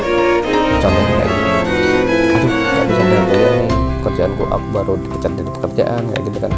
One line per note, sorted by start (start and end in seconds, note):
0.00 0.43 A#3
0.00 0.43 F4
0.00 0.43 A#4
0.00 0.41 C#5
0.42 0.83 C4
0.42 0.81 D#4
0.42 0.63 G#4
0.42 1.24 D#5
0.63 0.83 A#4
0.81 1.24 G#3
0.81 1.62 G#4
0.81 1.24 C5
1.24 1.65 C#4
1.24 1.67 C#5
1.24 1.64 E5
1.64 2.05 D#4
1.64 2.08 F#4
1.64 2.48 B4
1.64 2.05 F#5
2.06 2.48 E4
2.06 2.68 E4
2.06 2.46 G#5
2.46 2.86 A#3
2.46 2.87 C#5
2.46 2.87 F#5
2.68 2.88 C#4
2.86 3.27 F#3
2.86 3.72 F#4
2.86 3.07 B4
2.86 3.27 E5
3.09 3.27 A#4
3.27 3.68 B3
3.27 3.68 B4
3.27 3.68 D#5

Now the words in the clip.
Contohnya kayak gitu aduh nggak bisa bayar kuliah nih pekerjaanku aku baru dipecat dari pekerjaan kayak gitu kan.